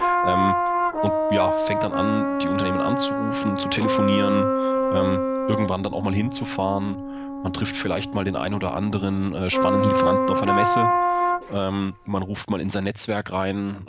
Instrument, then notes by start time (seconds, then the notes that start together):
trombone
0.00 F4
0.94 D#4
1.89 C#4
3.82 C4
5.70 C#4
9.51 C4
10.45 F4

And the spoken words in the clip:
Ähm, und ja, fängt dann an, die Unternehmen anzurufen, zu telefonieren, ähm, irgendwann dann auch mal hinzufahren. Man trifft vielleicht mal den ein oder anderen äh, spannenden Lieferanten auf einer Messe. Ähm, man ruft mal in sein Netzwerk rein.